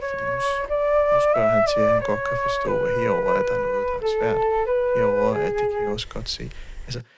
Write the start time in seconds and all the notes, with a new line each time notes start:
0.00 C#5
0.69 D5
1.33 E5
1.66 D5
2.00 C#5
2.66 B4
4.01 A4
4.65 B4
5.31 G#4